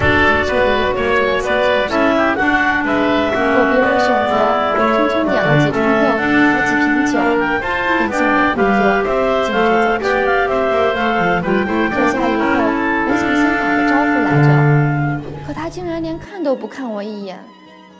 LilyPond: <<
  \new Staff \with { instrumentName = "clarinet" } { \time 4/4 \tempo 4 = 126 d''2 cis''4 d''4 | e''4 fis''4 e''2 | d''2 cis''4 d''4 | e''4 fis''2 f''8 g''8 |
a''4 g''4 f''4 e''4 | f''4 g''8 f''8 e''4 f''4 | g''2~ g''8 a''4 f''8~ | f''1 | }
  \new Staff \with { instrumentName = "oboe" } { \time 4/4 a'4 b'4 cis''4 b'4 | a'8 g'8 fis'4 b'4 fis'4~ | fis'4 e'2 fis'4 | a'2. ais'4 |
c''4 d''4 b'4 c''4~ | c''4 d''4 c''2 | b'8 c''8 d''8 c''8 ais'8 a'4.~ | a'1 | }
  \new Staff \with { instrumentName = "clarinet" } { \time 4/4 fis'1 | e'4 d'2 cis'4 | b2 a4. d'8 | cis'4 d'2. |
f'8 e'8 d'4 g'2 | a'4 g'2 a'4 | f'8 e'8 d'8 e'2~ e'8 | d'1 | }
  \new Staff \with { instrumentName = "double bass" } { \time 4/4 d'4 b4 ais4 b4 | cis'4 d'4 gis4 ais4 | b4 gis4 a4 fis8 d8 | a4 d'2 ais4 |
f'4 b4 g4 c'4 | a4 b4 c'8 ais8 a8 f8 | g8 a8 ais8 c'8 cis'4. d'8~ | d'2 d2 | }
>>